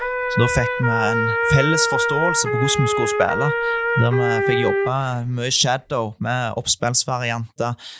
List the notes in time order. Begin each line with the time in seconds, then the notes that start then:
0.00 B4
0.82 A#4
2.45 G#4
3.28 A#4
4.11 G4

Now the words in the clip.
Så da fikk vi en felles forståelse på hvordan vi skulle spille, der vi fikk jobbe mye shadow med oppspillsvarianter,